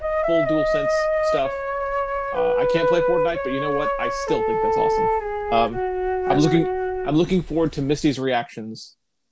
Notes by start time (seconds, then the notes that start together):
0.00 D#5
0.23 E5
0.45 D#5
1.42 C#5
2.35 B4
3.33 C#5
4.27 A4
5.20 G#4
5.70 F#4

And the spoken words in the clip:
full dual sense stuff. Uh, i can't play fortnite but you know what? I still think that's awesome. Um i'm That's looking i'm looking forward to misty's reactions